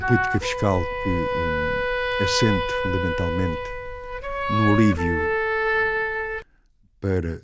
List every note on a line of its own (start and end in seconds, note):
0.00 0.37 F#4
0.41 4.22 B4
4.22 4.95 C#5
4.96 6.42 A4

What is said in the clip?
política fiscal que hum, assente fundamentalmente no alívio para